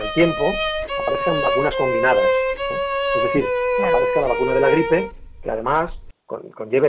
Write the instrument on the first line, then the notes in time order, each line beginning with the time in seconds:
violin
0.00 D#5
0.88 C#5
1.71 C5
2.57 C#5
3.40 B4
4.26 A#4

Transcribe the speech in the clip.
el tiempo aparezcan vacunas combinadas. ¿eh? Es decir, aparezca la vacuna de la gripe que además conlleve